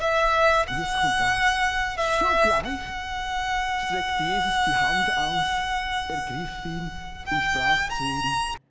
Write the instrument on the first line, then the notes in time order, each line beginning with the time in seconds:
violin
0.00 E5
0.67 F#5
1.97 E5
2.64 F#5
7.25 G5
7.89 A#5